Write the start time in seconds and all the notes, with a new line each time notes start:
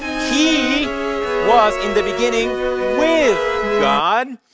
0.00 C4 D#4 D#5 G#5
0.41 F#5
0.80 C#4 G#4 C#5 E5
1.24 B3
1.59 A#3 F#4
2.41 B3 B4 D#5
3.20 A#3 G#4 E5
3.61 G#3